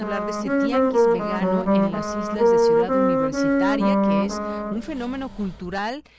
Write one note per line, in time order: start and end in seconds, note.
0.00 0.44 G#3
0.44 0.68 C#4
0.71 0.92 C4
0.92 1.16 A#3
1.17 1.40 G#3
1.40 1.64 F#3
1.65 1.88 G3
1.91 2.37 G#3
2.37 2.85 A#3
2.87 3.31 C4
3.31 3.78 C#4
3.79 4.26 G3
4.28 4.76 G#3